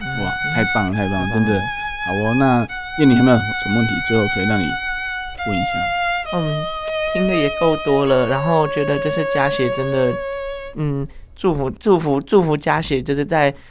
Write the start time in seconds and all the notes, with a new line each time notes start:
0.00 F#5
0.92 G#5
2.68 F#5
5.38 F5
6.25 D#5
8.05 C#5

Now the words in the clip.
嗯、哇，太棒了，太棒了，真的好哦。那燕妮有没有什么问题？最后可以让你问一下。嗯，听的也够多了，然后觉得就是嘉协真的，嗯，祝福祝福祝福嘉协，就是在